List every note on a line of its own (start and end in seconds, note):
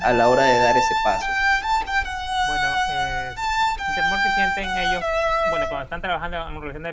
0.00 1.21 A5
1.21 1.62 G5
1.62 1.83 A5
1.86 2.04 G5
2.04 3.36 F#5
3.36 3.77 A5
3.77 4.60 G5
4.63 5.01 F#5
5.01 5.84 E5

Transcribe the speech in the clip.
a la hora de dar ese paso? Bueno, el temor que sienten ellos, bueno, cuando están trabajando en relación de